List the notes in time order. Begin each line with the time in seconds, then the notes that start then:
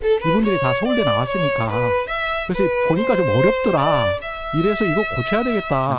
0.02 A4
0.20 B4
0.44 C#5
0.85 D5
1.26 C#5
1.69 B4
2.07 E5
2.53 B4
2.95 C5
3.77 D5
4.21 E5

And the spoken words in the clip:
이분들이 다 서울대 나왔으니까 그래서 보니까 좀 어렵더라. 이래서 이거 고쳐야 되겠다.